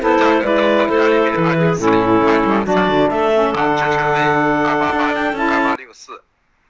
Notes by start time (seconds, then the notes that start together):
0.00 B3 E4 A4 C5
0.19 A3
0.41 G#3 E4 B4 D5
0.88 A3 A4 C5
1.33 E3 B4
1.56 G#4
1.78 A2 C#4 E4 A4
2.21 A3
2.44 G3
2.63 F#3 D4 F#4 D5
2.88 D3
3.09 A3 A4 E5
3.33 C#4
3.54 D3 D4 F#5
4.91 D4
5.14 G5
5.32 C#4 E4 A5